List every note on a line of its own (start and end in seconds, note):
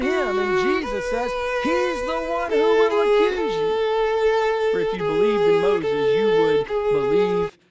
0.02 0.81 F#4
0.81 2.48 B4
2.49 2.90 A4
2.90 3.31 G#4
3.35 4.98 A4
4.98 5.81 G#4
5.81 6.65 A4
6.68 7.50 G#4